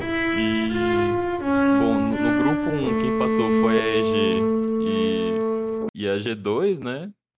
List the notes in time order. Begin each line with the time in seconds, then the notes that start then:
0.00 E4
0.69 F4
1.40 C#4
2.12 D4
2.86 A3